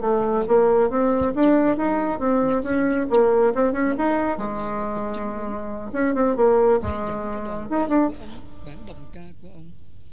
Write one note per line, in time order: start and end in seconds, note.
0.00 0.44 A3
0.47 0.89 A#3
0.89 1.33 C4
1.35 1.77 D4
1.77 2.19 D#4
2.19 2.62 C4
2.62 3.06 C#4
3.09 3.53 A#3
3.54 3.72 C4
3.72 3.94 C#4
3.97 4.37 D#4
4.37 5.91 G#3
5.92 6.14 C#4
6.14 6.36 C4
6.36 6.80 A#3
6.81 7.69 G#3
7.69 7.88 D#4
7.88 8.10 D4